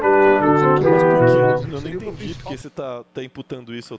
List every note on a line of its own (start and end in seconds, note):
0.00 0.40 G3
0.00 0.60 D4
0.00 0.40 G4
0.00 0.41 B4
0.40 0.80 D3
0.40 1.01 F#4
0.40 0.81 A4
0.61 0.81 C4
0.81 1.19 E3
0.81 1.61 B3
0.81 1.20 G4
1.03 1.39 E4
1.19 1.59 B2
1.19 1.60 F#4
1.39 1.59 D#4